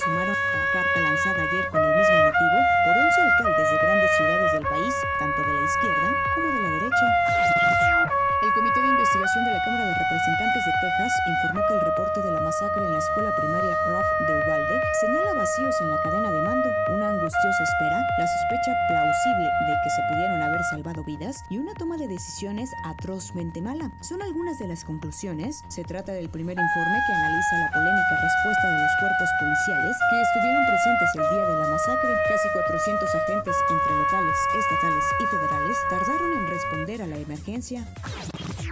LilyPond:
\new Staff \with { instrumentName = "trumpet" } { \time 4/4 \tempo 4 = 52 cis''4. dis''8 f''4 dis''4 | cis''2 f''4 cis''4 | fis''2 dis''2~ | dis''2. f''4~ |
f''2 ais''2~ | ais''2. gis''4 | fis''2 f''4 dis''4~ | dis''4 cis''2. | }